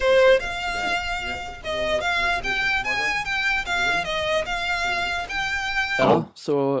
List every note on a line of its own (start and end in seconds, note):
0.00 0.39 C5
0.39 1.61 F5
1.64 2.00 D#5
2.00 2.41 F5
2.43 2.84 G5
2.84 3.24 G#5
3.24 3.65 G5
3.65 4.04 F5
4.04 4.45 D#5
4.45 5.26 F5
5.28 6.06 G5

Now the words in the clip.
We saw that today. Yeah, first of all, uh, congratulations to Vardar with the win and the victory. Ja, så...